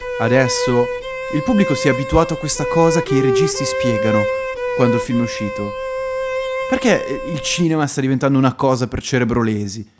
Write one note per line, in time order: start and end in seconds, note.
0.00 1.01 B4
1.01 2.54 C5
2.55 3.06 B4
3.07 3.54 G4
3.54 4.55 C5
4.55 5.06 B4
5.09 7.64 C5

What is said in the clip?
adesso il pubblico si è abituato a questa cosa che i registi spiegano quando il film è uscito? Perché il cinema sta diventando una cosa per cerebrolesi?